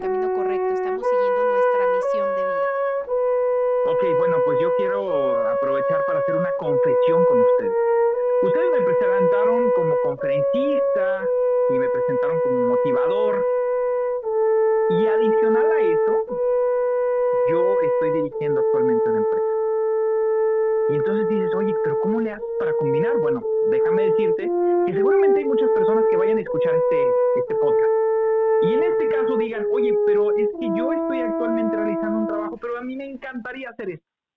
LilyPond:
\new Staff \with { instrumentName = "horn" } { \time 4/4 \tempo 4 = 59 fis'4 b'4 cis''4 b'4~ | b'4 cis''4. b'4 ais'8 | b'2 cis''4 b'4~ | b'2 a'2 |
b'2 a'2~ | a'2 ais'4 a'4 | f'8 g'8 a'4 b'4 a'4~ | a'4 gis'4 e'2 | }